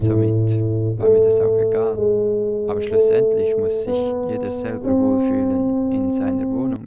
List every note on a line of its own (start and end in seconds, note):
0.00 0.97 A2
0.99 1.95 A3
1.95 2.89 G#3
2.89 3.86 A3
3.86 4.83 B3
4.83 6.76 C4